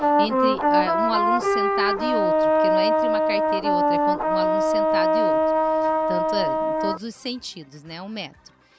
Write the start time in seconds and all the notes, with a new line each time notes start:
0.00 D4
0.29 C4
0.61 D4
0.85 E4
1.12 F4
1.41 G4
1.98 D#4
3.62 D4
4.22 D#4